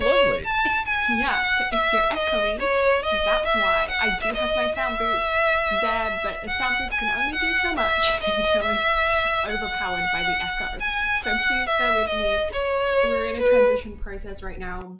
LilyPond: \new Staff \with { instrumentName = "violin" } { \time 4/4 \tempo 4 = 139 cis''4 a''4 gis''4 fis''4 | e''4 dis''4 cis''4 dis''4 | e''4 fis''8. e''16 dis''4 e''4~ | e''2. fis''4 |
gis''4 fis''4 e''4 dis''4 | e''2 fis''2~ | fis''4 gis''4 fis''4 e''4 | dis''4 cis''2 b'4 | }